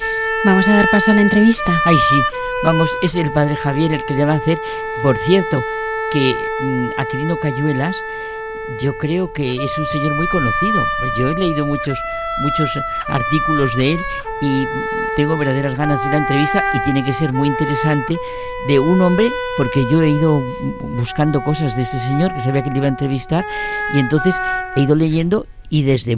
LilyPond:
\new Staff \with { instrumentName = "oboe" } { \time 4/4 \tempo 4 = 77 a'2 d''4 b'4 | a'1~ | a'1~ | a'16 d''2. e''8.~ |
e''8. d''4 cis''8 a'4.~ a'16~ | a'16 g'2 a'4 b'8.~ | b'2. fis'4~ | fis'2 gis'4 fis'4 | }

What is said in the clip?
Vamos a dar paso a la entrevista. Ay, sí, vamos, es el padre Javier el que le va a hacer. Por cierto, que mm, Aquilino Cayuelas yo creo que es un señor muy conocido. Yo he leído muchos, muchos artículos de él y tengo verdaderas ganas de la entrevista y tiene que ser muy interesante de un hombre porque yo he ido buscando cosas de ese señor que sabía que le iba a entrevistar y entonces he ido leyendo y desde